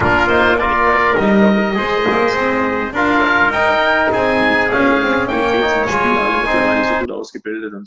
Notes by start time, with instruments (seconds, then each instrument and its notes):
0.00 double bass A#3, trombone D4, trumpet F4, oboe A#4
0.27 trombone D#4, oboe C5
0.58 trombone F4, trumpet A#4, oboe D5
1.16 double bass G3, trombone D#4, oboe D#5
1.74 double bass G#3, trombone G#4, trumpet C5
2.10 double bass A#3
2.34 double bass C4
2.93 double bass D4, trombone F4, trumpet A#4, oboe F5
3.49 double bass D#4, trombone D#4, oboe G5
4.12 double bass C4, trumpet G#4, oboe G#5
4.70 trombone C#4, double bass C#4, oboe F5
5.01 double bass C4
5.27 double bass A#3, trumpet C#5, oboe G5
5.60 trombone D#4
5.86 double bass G#3, trombone F4, oboe G#5
6.45 double bass C4, trombone D#4, trumpet C5